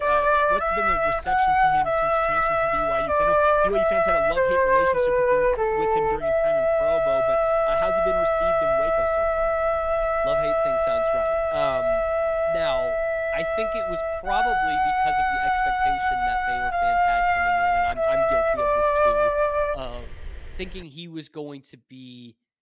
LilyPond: \new Staff \with { instrumentName = "flute" } { \time 4/4 \tempo 4 = 97 d''4 e''4 fis''4 e''4~ | e''4 d''4 e''4 c''4 | b'4 a'4 e''2~ | e''1~ |
e''1~ | e''2. fis''4~ | fis''2. f''4~ | f''4 e''4 d''2 | }